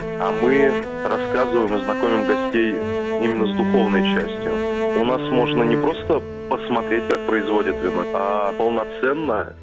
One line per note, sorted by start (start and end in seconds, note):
0.00 0.83 A3
0.83 1.67 B3
1.68 2.52 C4
2.52 3.35 A3
3.35 4.20 G3
4.21 5.04 A3
5.04 5.89 D3
5.92 9.29 A3